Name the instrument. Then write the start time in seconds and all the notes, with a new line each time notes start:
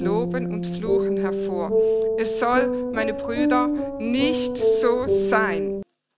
tuba
0.00 F3
0.86 G3
1.68 A3
2.53 B3
2.95 C#4
3.35 D4
3.77 C#4
4.19 B3
4.59 A3
5.05 G3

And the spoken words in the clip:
Loben und Fluchen hervor. Es soll, meine Brüder, nicht so sein.